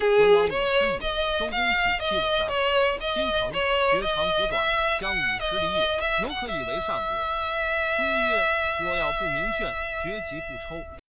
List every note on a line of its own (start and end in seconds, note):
0.00 0.49 G#4
0.49 0.99 C#5
1.00 1.50 D#5
1.51 1.99 F5
1.99 2.48 D#5
2.48 2.98 C#5
3.00 3.50 D#5
3.53 4.01 C#5
4.01 4.51 D#5
4.51 5.01 E5
5.02 5.39 F#5
5.39 6.00 D#5
6.00 6.25 E5
6.29 6.47 F#5
6.47 10.97 E5